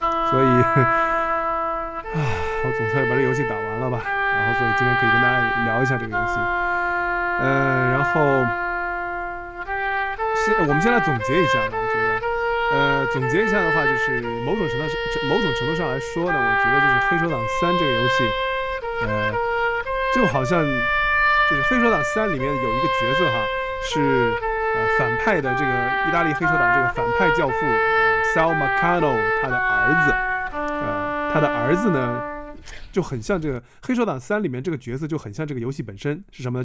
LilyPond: \new Staff \with { instrumentName = "oboe" } { \time 4/4 \tempo 4 = 59 e'2 a'2 | g'2 f'2~ | f'4. g'8 a'8 g'8 c''8 a'8 | ais'4 a'4 ais'2 |
g'4 c''4. ais'16 c''16 ais'8 c''8 | d''2 c''4. ais'8 | a'4 g'4 f'8 ais'8 a'4 | g'8 a'8 fis'4 d'2 | }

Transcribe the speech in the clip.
所以啊，我总算是把这游戏打完了吧。然后，所以今天可以跟大家聊一下这个游戏。呃，然后先我们先来总结一下吧。我觉得，呃，总结一下的话，就是某种程度上，某种程度上来说呢，我觉得就是《黑手党三》这个游戏，呃，就好像。就是《黑手党三》里面有一个角色哈，是 呃反派的这个意大利黑手党这个反派教父啊，Sal m a c a n o 他的儿子，呃，他的儿子呢就很像这个《黑手党三》里面这个角色，就很像这个游戏本身是什么呢？